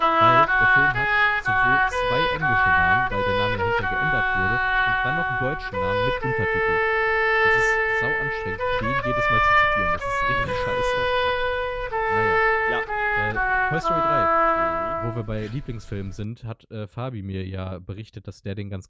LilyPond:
\new Staff \with { instrumentName = "oboe" } { \time 4/4 \tempo 4 = 126 e'4 fis'4 gis'4 fis'4 | b'4 fis'4. b'4 ais'8 | fis'1 | b'4 a'2.~ |
a'2 b'8 cis''8 d''4~ | d''4 cis''4 b'2~ | b'4 a'2 gis'4 | fis'4 e'2. | }